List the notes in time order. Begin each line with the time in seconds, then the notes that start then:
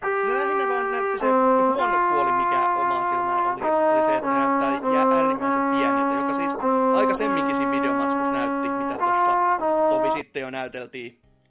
0.02 G4
1.20 C4
1.78 F4
3.62 D#4
4.22 C#4
4.81 C4
5.38 C#4
6.61 C4
7.18 C#4
9.00 F4
9.59 D#4